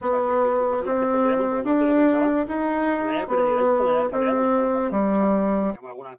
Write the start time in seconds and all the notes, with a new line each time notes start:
0.01 B3
0.85 C4
1.64 D4
2.47 D#4
3.27 B3
4.11 C4
4.91 G3